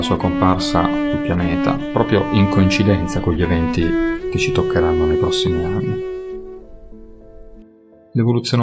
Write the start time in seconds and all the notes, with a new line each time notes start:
0.00 B3
0.21 C#4
0.57 D4
1.39 C#4
1.79 D4
3.39 B3
3.80 E4
4.19 F#4